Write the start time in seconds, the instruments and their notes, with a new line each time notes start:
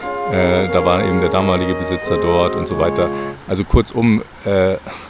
0.00 tuba C#4, trombone F4, horn G#4, trumpet F5
0.35 tuba C4, trombone D#4
0.66 tuba A#3, trombone C#4, horn A#4
1.02 tuba G#3
1.35 tuba F#3, trumpet D#5
2.02 tuba G#3, trombone C4, horn G#4
2.38 horn F#4
2.67 tuba C#3, trombone G#3, horn F4, trumpet C#5